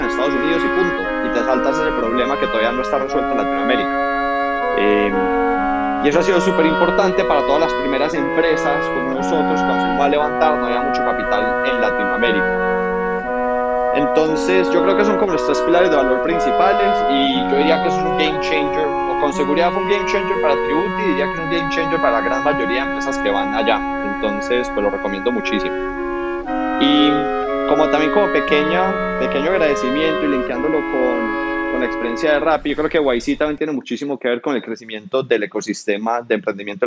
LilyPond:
<<
  \new Staff \with { instrumentName = "flute" } { \time 4/4 \tempo 4 = 59 cis''4 dis''2 f''4~ | f''4 fis''4 dis''2 | cis''4 fis''4 dis''2 | cis''4 dis''4 cis''4 dis''4 |
f''4 fis''4 gis''4 ais''4~ | ais''4 gis''2.~ | gis''2 fis''4 e''8 dis''8~ | dis''2 cis''2 | }
  \new Staff \with { instrumentName = "oboe" } { \time 4/4 gis'4. ais'8 c''4 cis''4~ | cis''2 ais'4 b'4 | gis'4 ais'4 fis'2~ | fis'2~ fis'8 e'8 dis'8 fis'8 |
b'4 ais'8. b'16 cis''2~ | cis''1~ | cis''2 dis''4 cis''4~ | cis''4 c''4 gis'2 | }
  \new Staff \with { instrumentName = "clarinet" } { \time 4/4 f'4 dis'4 gis'2~ | gis'4 cis'4 fis'2 | e'4 cis'4 b2 | fis4 b4 cis'4 fis'4 |
gis'4 cis'8 fis'4 f'8 fis'4~ | fis'4 f'2.~ | f'4 fis'8 f'8 dis'8 gis'4. | a'4 gis'8 fis'8 e'2 | }
  \new Staff \with { instrumentName = "bassoon" } { \time 4/4 cis'4 c'4 gis4 cis'4~ | cis'8 b8 ais8 gis8 fis4 b4 | e4 fis4 b,4 b4 | ais4 b4 ais4 b4 |
gis4 fis4 cis4 fis8 gis8 | ais8 fis8 cis'2.~ | cis'2 c'4 cis'4 | fis4 gis4 cis2 | }
>>